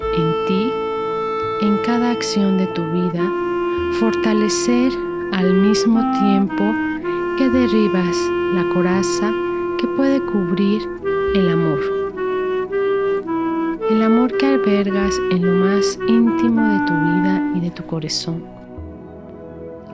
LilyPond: \new Staff \with { instrumentName = "clarinet" } { \time 4/4 \tempo 4 = 109 a'1~ | a'4.~ a'16 f'2~ f'16~ | f'4.~ f'16 g'4 c'4 dis'16~ | dis'8. f'2.~ f'16~ |
f'1 | g'2 fis'4 g'4 | e'4 a'4 g'4 fis'4 | g'4 fis'8 e'8 d'2 | }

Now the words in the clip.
en ti, en cada acción de tu vida, fortalecer al mismo tiempo que derribas la coraza que puede cubrir el amor el amor que albergas en lo más íntimo de tu vida y de tu corazón.